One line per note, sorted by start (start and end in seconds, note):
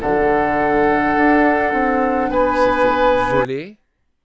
0.00 1.15 D3
0.00 3.45 D4
0.00 2.30 A4
0.00 2.31 F#5
1.16 1.73 D4
1.73 2.29 C4
2.29 3.45 B3
2.29 3.45 B4
2.29 3.45 G#5